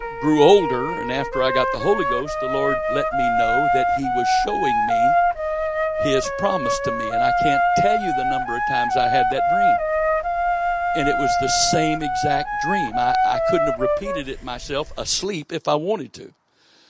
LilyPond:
\new Staff \with { instrumentName = "flute" } { \time 4/4 \tempo 4 = 135 ais'2. c''4 | cis''4 dis''2 f''4~ | f''4 fis''4 gis''4 f''4 | dis''2 cis''2 |
f''2 fis''4 gis''4 | fis''4 f''4 dis''4 f''4~ | f''2. fis''4 | gis''4 fis''4 e''4 d''8 cis''8 | }